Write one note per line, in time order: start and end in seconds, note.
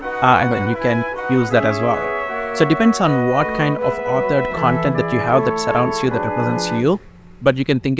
0.00 0.73 D#4
0.00 0.73 F#4
0.00 1.53 B4
0.00 0.77 F#5
0.73 1.11 E4
0.73 1.16 G#5
1.15 1.52 D#4
1.15 1.49 F#4
1.15 1.51 F#5
1.49 1.90 C#4
1.49 2.25 G#4
1.49 3.04 C#5
1.49 3.02 E5
1.93 2.28 B3
2.27 3.03 A#3
2.27 3.77 F#4
3.02 3.41 B3
3.02 4.54 B4
3.02 3.78 D#5
3.43 3.78 A3
3.77 4.15 G#3
3.77 4.53 B3
3.77 4.93 E5
4.15 4.53 F#3
4.54 5.30 E3
4.54 6.08 E4
4.54 4.92 A4
4.93 5.31 G#4
4.93 5.31 D5
5.31 5.68 A3
5.31 6.07 A4
5.31 6.09 C#5
5.68 6.06 G#3
6.07 6.43 F#3
6.07 6.84 D4
6.07 6.83 G#4
6.07 6.85 B4
6.43 6.81 F3